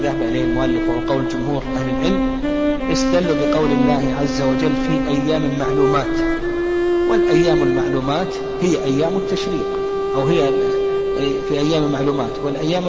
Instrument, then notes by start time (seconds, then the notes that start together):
viola
0.00 E4
1.64 C4
2.42 D4
2.79 C4
3.23 D4
3.61 B3
4.00 C4
5.59 G4
6.03 E4
6.41 F4
8.01 G4